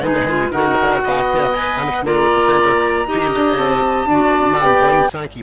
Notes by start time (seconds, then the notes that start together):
0.00 G#3 D#4 G#4 B4
0.27 F4
0.50 D#4 F#4 A#4 F#5
1.03 B3 D#5
1.53 B4 G#5
1.79 F#5
2.04 A#3 F4 D5 A#5
3.07 D#4 G4 D#5
3.34 D4
3.57 C4 A5
4.05 D4 F#4 D5
4.60 B3 G4 G5